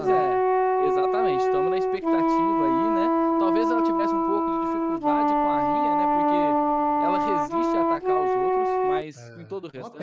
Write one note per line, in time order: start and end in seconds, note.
0.00 1.99 F#4
1.99 4.99 E4
4.99 7.47 D4
7.47 7.97 E4
8.00 9.00 F#4